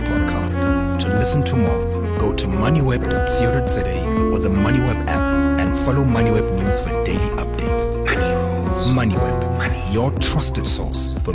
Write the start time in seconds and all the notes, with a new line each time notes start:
0.00 D4
0.52 C#4
1.03 B3
1.52 A#3
2.02 G#3
2.52 F#3
3.06 B3
4.04 A3
4.56 D4
5.07 C#4
6.09 A#3
6.61 B3
6.84 A#3
7.11 G#3
7.59 A#3
8.13 B3
8.63 F#3
9.13 B2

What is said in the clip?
Podcast. To listen to more, go to moneyweb.co.za or the MoneyWeb app and follow MoneyWeb News for daily updates. Money Rules. MoneyWeb, Money. your trusted source for